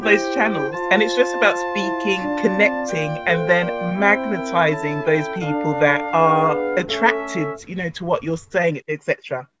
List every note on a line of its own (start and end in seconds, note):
0.00 0.73 E4
0.00 0.72 G4
0.00 2.18 C5
0.00 0.71 G5
0.71 3.95 F4
0.71 1.80 F4
0.71 2.88 A5
1.80 2.16 E4
2.18 2.55 D4
2.18 3.26 D5
2.55 2.89 C4
2.88 3.25 A#3
2.88 4.68 G5
3.26 3.62 A3
3.26 3.59 C5
3.59 3.97 A#3
3.59 3.95 D5
3.95 4.67 C4
3.95 5.39 E4
3.95 4.34 C5
4.34 4.69 A#4
4.67 5.39 C#4
4.67 6.14 A4
4.67 5.05 A5
5.05 5.41 G5
5.41 6.85 D4
5.41 6.14 D4
5.41 6.85 F5
6.14 6.86 B3
6.14 6.86 G#4
6.86 7.59 A3
6.86 7.59 C#4
6.86 7.58 A4
6.86 7.60 E5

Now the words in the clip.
those channels. And it's just about speaking, connecting, and then magnetizing those people that are attracted, you know, to what you're saying, etc.